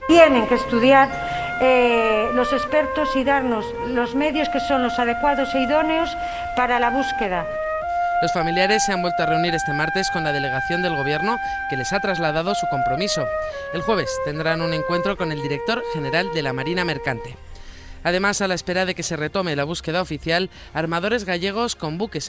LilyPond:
\new Staff \with { instrumentName = "flute" } { \time 4/4 \tempo 4 = 111 c''2 f''4. dis''8 | d''4 c''4 ais'2 | f''1~ | f''8 g''4 dis''4 f''4 g''8~ |
g''8 f''4 g''2~ g''8~ | g''2. f''4 | dis''4 cis''4 c''8 cis''16 dis''16 c''4 | ais'1 | }